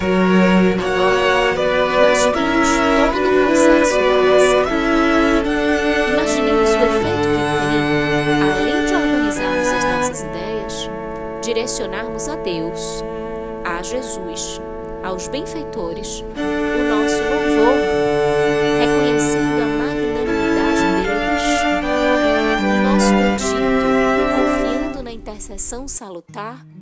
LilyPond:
<<
  \new Staff \with { instrumentName = "violin" } { \time 4/4 \tempo 4 = 77 cis''4 fis''4 d''4 e''4 | b'4 d''4 e''4 fis''4 | e''4 fis''2. | gis''4 a''2.~ |
a''1~ | a''4 fis''2.~ | fis''2 a''4 f''4 | g''4. f''8 e''2 | }
  \new Staff \with { instrumentName = "violin" } { \time 4/4 ais'4 cis''4 b'4 ais'4 | b'2 a'2~ | a'1 | b'4 cis''2.~ |
cis''1~ | cis''4 a'2.~ | a'1 | d''4 b'4 g'2 | }
  \new Staff \with { instrumentName = "viola" } { \time 4/4 fis'2. e'4 | fis'8 e'8 fis'4 e'4 d'4~ | d'8 cis'8 d'2.~ | d'4 e'2.~ |
e'1~ | e'4 d'2.~ | d'2 e'4 d'4~ | d'2 c'4 d'4 | }
  \new Staff \with { instrumentName = "cello" } { \time 4/4 fis4 ais4 b4 cis'4 | d'4 b4 cis'4 d'4 | a4 d2 d'4 | b4 a2.~ |
a1~ | a4 d'2 d4~ | d2 cis'4 d'4 | b8 a8 g4 c'2 | }
>>